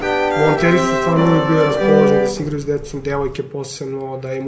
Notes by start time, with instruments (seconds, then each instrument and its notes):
0.00 double bass B3, trombone D4, trumpet G4, violin G5
0.30 violin F5
0.56 double bass C4, violin E5
0.63 trombone C4
1.15 double bass F#3, trumpet A4, violin D5
1.75 double bass G3, trombone B3, trumpet G4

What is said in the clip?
volonteri su stvarno uvijek bili raspoloženi da se igraju s decom, devojke posebno, da im